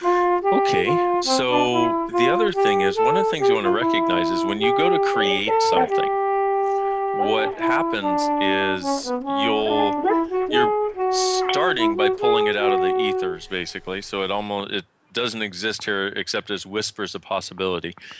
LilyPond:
\new Staff \with { instrumentName = "saxophone" } { \time 4/4 \tempo 4 = 143 f'4 g'4 f'4 c'8 d'8 | e'4 f'4 g'4 a'4 | g'8 f'8 e'2 g'4~ | g'4 a'4 g'2~ |
g'2 e'4 d'4~ | d'4 cis'8 b8 cis'4 d'4 | e'8 fis'8 gis'4 fis'2 | e'8 fis'8 gis'4 fis'2 | }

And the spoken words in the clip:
Okay, so the other thing is one of the things you want to recognize is when you go to create something, what happens is you'll you're starting by pulling it out of the ethers basically. So it almost it doesn't exist here except as whispers of possibility.